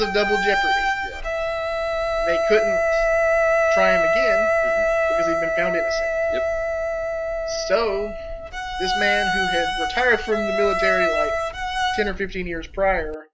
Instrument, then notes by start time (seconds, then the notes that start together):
violin
0.00 G5
1.24 E5
8.51 F#5
10.31 E5
11.52 F#5